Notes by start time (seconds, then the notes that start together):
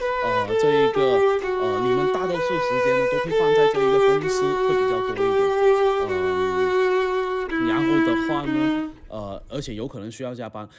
0.00 B4
0.47 A4
0.94 G4
1.42 F#4
2.33 B4
3.29 A4
3.74 G4
4.22 F#4
5.16 G4
6.08 F#4
7.50 E4
8.44 D#4